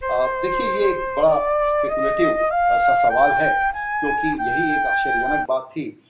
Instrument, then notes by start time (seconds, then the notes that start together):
flute
0.01 C5
1.28 D5
1.88 D#5
2.50 F5
3.09 G5
3.72 G#5
4.38 G5